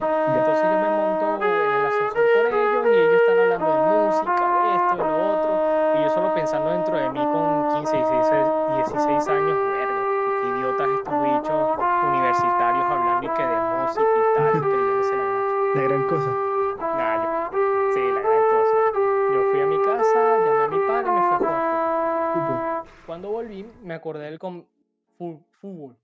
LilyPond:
\new Staff \with { instrumentName = "trombone" } { \time 4/4 \tempo 4 = 84 dis'2 gis'4 ais'8 gis'8 | ais'4 dis'4 f'4 dis'4~ | dis'2 d'4 dis'4~ | dis'8 d'8 g'2~ g'8 d'8 |
dis'8 f'2 e'4 a'8~ | a'8 g'2. e'8~ | e'8 g'4 a'4 g'4. | a'4 g'8 f'8 e'2 | }